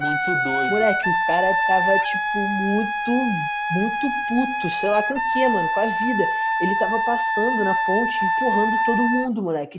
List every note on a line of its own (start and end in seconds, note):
0.00 1.03 F#5
1.03 2.03 A5
2.03 5.13 G#5
5.14 9.28 A5